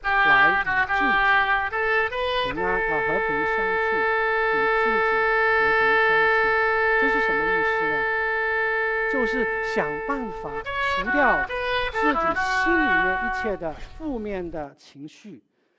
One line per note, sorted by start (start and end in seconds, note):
0.03 0.65 G4
0.65 0.86 F#4
0.88 1.71 G4
1.71 2.11 A4
2.11 2.53 B4
2.56 10.64 A4
10.65 11.04 C#5
11.04 11.47 F#4
11.48 11.91 B4
11.93 12.13 A4
12.13 12.34 E4
12.34 13.62 F#4